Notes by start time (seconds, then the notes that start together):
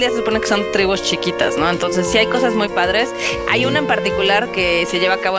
0.00 A3 F#4 C5 D#5
0.89 A#3 F4 A#4 C#5
1.78 F3 A4 C5
2.68 A#3 A#4 C#5
3.54 F3 A4 C5
4.42 A#3 A#4 C#5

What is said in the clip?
día se supone que son tribus chiquitas, ¿no? Entonces sí hay cosas muy padres. Hay una en particular que se lleva a cabo